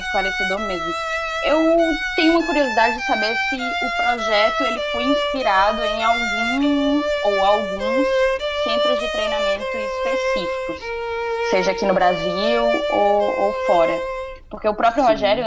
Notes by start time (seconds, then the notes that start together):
0.00 F#5
0.57 E5
1.78 F#5
2.39 A5
2.97 G5
3.58 F5
4.17 E5
4.76 D5
5.40 D#5
5.99 F5
6.61 D5
7.79 C5
8.39 D5
8.99 D#5
9.27 D5
9.59 C5
10.80 A#4
11.99 D5
13.19 C5